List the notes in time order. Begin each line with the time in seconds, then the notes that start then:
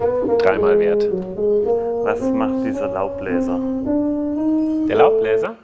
0.00 B3
0.27 A#3
0.56 G#3
1.10 F#3
1.35 G#3
1.65 A#3
2.20 C4
2.72 C#4
3.29 C4
3.86 D4
4.36 D#4
4.92 A3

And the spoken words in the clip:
dreimal wert. Was macht dieser Laubbläser? Der Laubbläser?